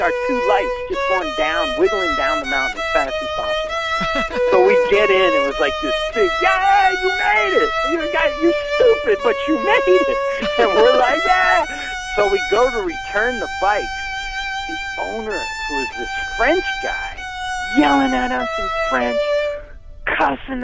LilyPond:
\new Staff \with { instrumentName = "violin" } { \time 4/4 \tempo 4 = 98 b'4. cis''8 dis''4 e''4 | fis''8 e''8 dis''4 e''4 b'4 | cis''4 dis''4 e''8. fis''4~ fis''16 | e''4 d''2 cis''4~ |
cis''4 d''4 e''4 fis''4~ | fis''4 g''2.~ | g''4 a''4 g''2 | fis''2 e''4 d''4 | }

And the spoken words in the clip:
our two lights just going down, wiggling down the mountain as fast as possible. so we get in, it was like this big, yeah, you made it! You're a guy, you're stupid, but you made it! And we're like, yeah! So we go to return the bikes. The owner, who is this French guy, yelling at us in French, cussing